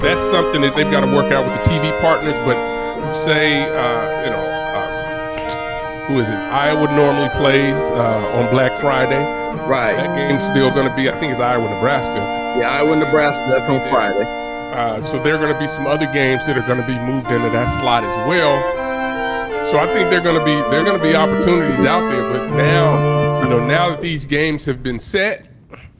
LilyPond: <<
  \new Staff \with { instrumentName = "violin" } { \time 4/4 \tempo 4 = 80 dis''2 f''2 | g''2.~ g''16 f''8 g''16~ | g''2~ g''8. f''4~ f''16~ | f''8. g''2 f''4~ f''16~ |
f''1 | g''2. f''4 | a''4 g''4 f''4 d''4 | e''2 d''2 | }
  \new Staff \with { instrumentName = "violin" } { \time 4/4 gis'4 ais'4 c''4 ais'4~ | ais'1~ | ais'8. d''4 g'4 c''4 ais'16~ | ais'1~ |
ais'1~ | ais'1 | c''4. ais'8 a'4 d''4~ | d''4 cis''4 a'2 | }
  \new Staff \with { instrumentName = "trombone" } { \time 4/4 c'4 dis'2 d'4 | dis'1~ | dis'8. d'4 dis'2 d'16~ | d'8. dis'2 d'4~ d'16~ |
d'1 | dis'2. f'4~ | f'4 e'4 d'8 e'8 f'4 | ais'4 a'8 g'8 f'2 | }
  \new Staff \with { instrumentName = "double bass" } { \time 4/4 gis4 g4 gis4 ais4 | dis2~ dis8. dis'4~ dis'16~ | dis'16 d'8 c'8 b8 c'8 ais8 gis4 ais16~ | ais8. dis8 f8 g8 dis8 ais4~ ais16~ |
ais1 | dis2 dis'4 d'4 | f'8 e'8 c'4 d'8 c'8 ais8 a8 | g4 a4 d2 | }
>>